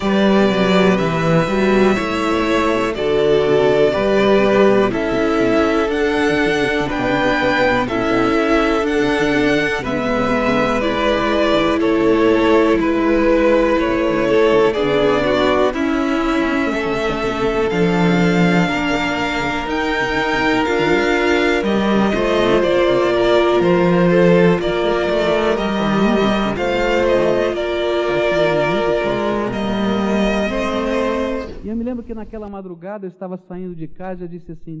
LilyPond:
<<
  \new Staff \with { instrumentName = "violin" } { \time 4/4 \tempo 4 = 61 d''4 e''2 d''4~ | d''4 e''4 fis''4 g''4 | e''4 fis''4 e''4 d''4 | cis''4 b'4 cis''4 d''4 |
e''2 f''2 | g''4 f''4 dis''4 d''4 | c''4 d''4 dis''4 f''8 dis''8 | d''2 dis''2 | }
  \new Staff \with { instrumentName = "violin" } { \time 4/4 b'2 cis''4 a'4 | b'4 a'2 b'4 | a'2 b'2 | a'4 b'4. a'8 gis'8 fis'8 |
e'4 a'2 ais'4~ | ais'2~ ais'8 c''4 ais'8~ | ais'8 a'8 ais'2 c''4 | ais'2. c''4 | }
  \new Staff \with { instrumentName = "viola" } { \time 4/4 g'4. fis'8 e'4 fis'4 | g'4 e'4 d'2 | e'4 d'4 b4 e'4~ | e'2. d'4 |
cis'2 d'2 | dis'4 f'4 g'8 f'4.~ | f'2 g'4 f'4~ | f'2 ais4 c'4 | }
  \new Staff \with { instrumentName = "cello" } { \time 4/4 g8 fis8 e8 g8 a4 d4 | g4 cis'4 d'4 b4 | cis'4 d'4 gis2 | a4 gis4 a4 b4 |
cis'4 a4 f4 ais4 | dis'4 d'4 g8 a8 ais4 | f4 ais8 a8 g4 a4 | ais4. gis8 g4 a4 | }
>>